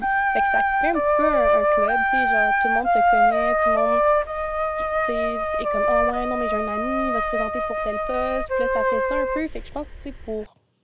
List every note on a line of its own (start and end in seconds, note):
0.00 0.94 G5
0.94 1.87 D5
1.87 2.81 G5
2.84 3.31 F5
3.31 3.76 D#5
3.76 4.23 D5
4.25 5.64 D#5
5.64 6.11 D5
6.12 8.48 D#5
8.49 9.43 C5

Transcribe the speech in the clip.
Fait que ça fait un petit peu un, un club, tu sais, genre tout le monde se connaît, tout le monde est comme ah ouais, non mais j'ai un ami, il va se présenter pour tel poste, puis là ça fait ça un peu, fait que je pense tu sais pour